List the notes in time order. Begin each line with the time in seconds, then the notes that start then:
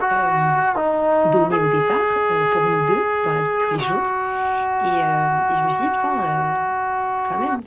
0.00 F#4
0.75 D#4
1.51 G#4
3.79 F#4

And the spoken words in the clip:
donné au départ pour nous deux dans la vie de tous les jours. Et je me suis dit, putain, quand même,